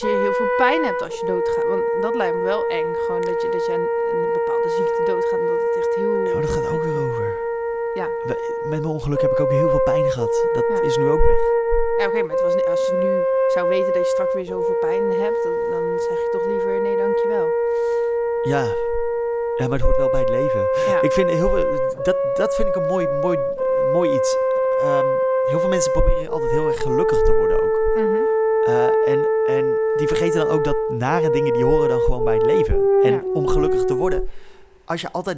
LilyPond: \new Staff \with { instrumentName = "horn" } { \time 4/4 \tempo 4 = 56 b'4 ais'2.~ | ais'1~ | ais'8 c''4 ais'2 c''8~ | c''4. ais'2~ ais'8~ |
ais'2~ ais'8 c''4.~ | c''8 cis''4. c''2~ | c''8 ais'8 a'2.~ | a'4 ais'4 a'8 g'8 fis'4 | }